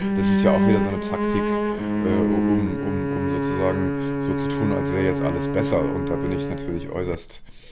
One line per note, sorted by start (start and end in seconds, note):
0.00 0.90 G3
0.90 1.78 G#3
1.78 2.65 G#2
2.65 7.13 C#3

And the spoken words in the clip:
das ist ja auch wieder so eine Taktik, äh, um, um, um sozusagen so zu tun, als wäre jetzt alles besser und da bin ich natürlich äußerst